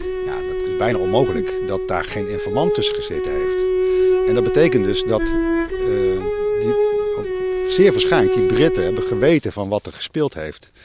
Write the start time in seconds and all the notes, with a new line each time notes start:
0.00 F#4
2.09 G#4
3.11 F#4
5.17 E4
5.69 F#4
6.20 G#4
7.23 F#4